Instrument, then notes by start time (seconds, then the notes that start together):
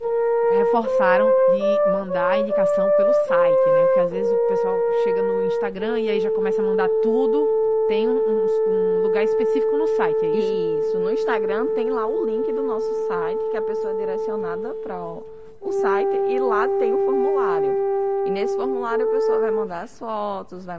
horn
0.00 A#4
0.83 C5
1.60 D5
2.07 C#5
2.49 D5
3.27 C5
4.11 A#4
5.78 A4
15.61 G4
18.89 A4